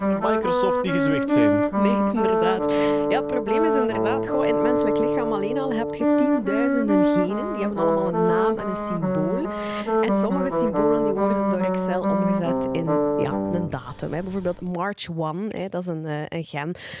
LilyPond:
\new Staff \with { instrumentName = "bassoon" } { \time 4/4 \tempo 4 = 140 g8 a8 b4 cis'4 d'4 | g4 a4 d2 | a4 a,4 d2~ | d2 d'4 cis'4 |
d'4 gis4 e4 a4 | gis4 fis4 gis4 a8 g8 | fis8 e8 d4 g4 fis4 | g4 c4 d4 g,4 | }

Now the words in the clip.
Microsoft die gezwicht zijn. Nee, inderdaad. Ja, het probleem is inderdaad, goh, in het menselijk lichaam alleen al heb je tienduizenden genen. Die hebben allemaal een naam en een symbool. En sommige symbolen die worden door Excel omgezet in ja, een datum. Hè. Bijvoorbeeld March 1, hè, dat is een, eh, een gen.